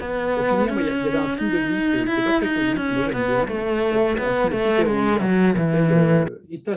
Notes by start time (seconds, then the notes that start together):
0.00 B3
0.68 C#4
1.37 D#4
2.07 E4
2.42 D#4
2.76 C#4
3.12 B3
3.47 A3
4.18 B3
4.51 A3
4.86 G#3
5.19 F#3
5.57 E3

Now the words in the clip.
Pour finir, il y avait un film de lui que- qui n'est pas très connu, que moi j'aime bien, qui s'appelle un film de Peter Weir qui s'appelle euh, État